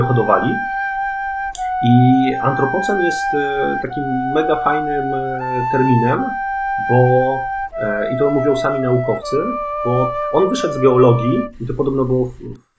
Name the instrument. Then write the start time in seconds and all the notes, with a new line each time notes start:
flute
0.00 G5
1.55 F#5
2.30 G5
3.87 F#5
5.38 A5
6.16 G5
7.71 E5
9.21 D5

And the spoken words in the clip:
hodowali. I antropocen jest takim mega fajnym terminem, bo i to mówią sami naukowcy, bo on wyszedł z geologii i to podobno było w,